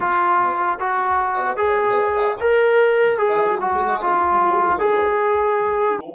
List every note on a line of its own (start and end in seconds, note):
0.00 0.79 F4
0.79 1.56 F#4
1.56 2.36 G#4
2.40 3.17 A#4
3.17 3.57 G#4
3.60 4.00 F#4
4.01 4.79 F4
4.79 5.99 G#4